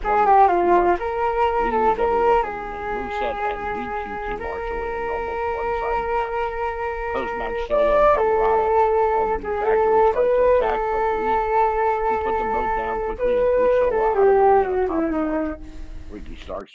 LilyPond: \new Staff \with { instrumentName = "flute" } { \time 4/4 \tempo 4 = 123 gis'8 g'8 f'4 ais'4. a'8 | ais'4 gis'2.~ | gis'4 ais'2.~ | ais'2.~ ais'8. d''16~ |
d''8. a'2~ a'8 gis'8 a'16~ | a'8. b'4 a'2~ a'16~ | a'2. b'4~ | b'8 a'8 g'4 fis'8 e'8 dis'4 | }